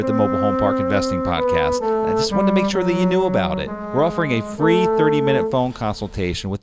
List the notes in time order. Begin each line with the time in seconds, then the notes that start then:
0.00 C4
1.35 B3
1.80 A3
2.30 G3
2.71 F#3
3.65 G#3
4.57 A3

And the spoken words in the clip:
at the Mobile Home Park Investing Podcast, and I just wanted to make sure that you knew about it. We're offering a free 30 minute phone consultation with